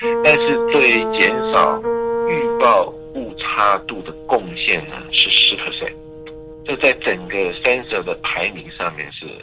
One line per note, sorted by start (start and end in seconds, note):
0.01 0.89 A#3
0.89 1.80 A3
1.82 2.72 A#3
2.72 9.09 D#3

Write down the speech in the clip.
但是对减少 预报误差度的贡献呢是十 percent。就在整个 sensor 的排名上面是，